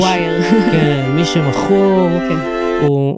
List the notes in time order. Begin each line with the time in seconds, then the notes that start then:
0.00 D4 F4 A4 F5
0.97 B3 D4 G4
1.92 C4 E5
2.42 F4 A4